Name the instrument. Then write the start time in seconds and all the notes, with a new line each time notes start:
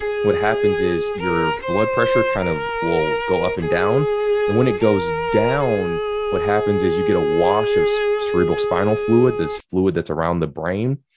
violin
0.00 G#4
1.19 A#4
1.62 C5
2.38 A#4
3.61 G#4
4.80 A#4
5.59 G#4